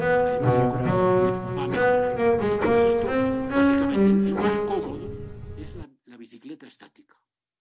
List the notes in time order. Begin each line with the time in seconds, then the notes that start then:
0.00 B3
0.44 B2
0.85 F#3
1.75 B3
2.17 A#3
2.40 G#3
2.64 A#3
3.07 C4
3.50 C#4
3.92 G3
4.40 G#3